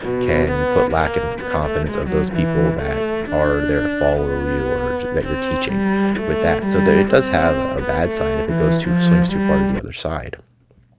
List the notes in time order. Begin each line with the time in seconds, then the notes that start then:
0.04 B2
0.47 B3
0.91 A#3
1.41 B3
1.63 A3
1.87 G#3
2.06 F#3
2.33 E3
2.79 A3
3.26 D4
4.17 B3
5.24 C4
5.68 G3
6.17 A3
6.62 G3
7.08 C4
7.79 B3
8.03 A3
8.48 E3
8.85 F3
9.29 G3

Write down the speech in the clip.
can put lack in confidence of those people that are there to follow you or that you're teaching with that. So there, it does have a bad side if it goes too swings too far to the other side.